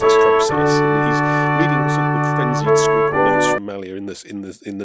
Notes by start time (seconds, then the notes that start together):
0.00 A3 E4 A4 C#5
0.49 D3 F#4 D5
2.63 A3 E4 C#5
3.11 B3 D4 G4 D5
3.35 F#4